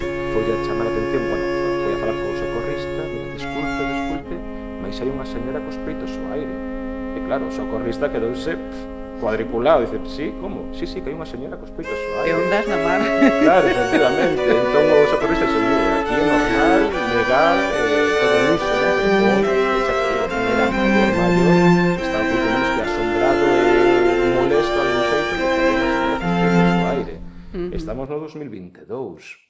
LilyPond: <<
  \new Staff \with { instrumentName = "violin" } { \time 4/4 \tempo 4 = 71 cis''1 | f''4 dis''2.~ | dis''1~ | dis''2. e''4 |
fis''4 d''4 e''4 fis''4 | g''4 fis''4 g''4 e''4 | f''8 g''8 a''4 g''4 f''4~ | f''4 g''2 f''4 | }
  \new Staff \with { instrumentName = "violin" } { \time 4/4 gis'1~ | gis'1~ | gis'1~ | gis'2 c''4 cis''4~ |
cis''4 b'4 a'2 | d''2. c''4~ | c''2~ c''8 ais'8 a'4~ | a'4 d''4 c''8 ais'8 a'4 | }
  \new Staff \with { instrumentName = "viola" } { \time 4/4 f'1 | cis'4 c'2.~ | c'1~ | c'2 gis'2 |
fis'2 e'4 d'8 e'8 | b'4 a'4 g'2 | c'4 f'4 e'4 f'4~ | f'2 e'4 c'4 | }
  \new Staff \with { instrumentName = "cello" } { \time 4/4 cis1~ | cis4 gis2.~ | gis1~ | gis2. cis'4 |
ais4 b4 cis'4 d'8 cis'8 | b8 cis'8 d'8 c'8 b8 g8 c'8 ais8 | a8 g8 f4 c'4 d'4~ | d'8 c'8 ais4 c'4 f4 | }
>>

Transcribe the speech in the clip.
foi a chamar a atención, bueno, foi a falar co socorrista, mira, desculpe, desculpe, mas hai unha señora cos peitos ao aire. E claro, o socorrista quedouse pff, cuadriculado. Dice, sí, como? Sí, sí, que hai unha señora cos peitos suaves. E ondas na mar. Claro, efectivamente. entón o socorrista dice, mire, aquí é normal, legal, eh, todo iso, non? Pero o uh -huh. home, que xa te digo, non era maior, sí. maior, estaba pouco menos que asombrado e molesto algún xeito de que había unha señora cos peitos ao aire. Uh -huh. Estamos no 2022.